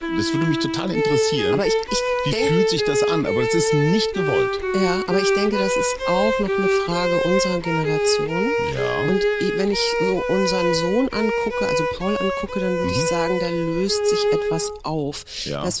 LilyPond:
\new Staff \with { instrumentName = "violin" } { \time 4/4 \tempo 4 = 130 e'2 a'4 gis'8 a'8 | b'4 a'4 gis'4 a'4~ | a'4 g'4 fis'4 g'4 | b'4 c''4 g'4 c''4~ |
c''8 ais'8 gis'4 ais'4 gis'4~ | gis'4 ais'4 b'2 | ais'4 b'4 cis''4 b'4~ | b'2 gis'2 | }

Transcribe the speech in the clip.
das würde mich total interessieren. Aber ich, ich Wie denk, fühlt sich das an? Aber das ist nicht gewollt. Ja, aber ich denke, das ist auch noch eine Frage unserer Generation. Ja. Und wenn ich so unseren Sohn angucke, also Paul angucke, dann würde mhm. ich sagen, da löst sich etwas auf. Ja. Das